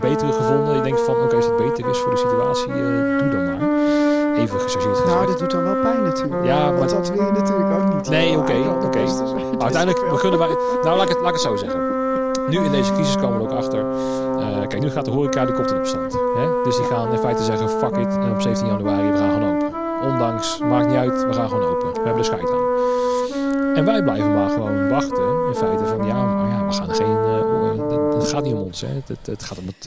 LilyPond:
\new Staff \with { instrumentName = "bassoon" } { \time 4/4 \tempo 4 = 67 a4 ais4 b4 cis'4 | d'4 b4 c'4 f4 | g4 c2 b4~ | b4 c'4 g4 c4~ |
c4 c'4 b4 a4 | g4 d'4 e'4 d'8 c'8 | b8 a8 b4 cis'4 d'8 cis'8 | b8 a8 g4 a4 d4 | }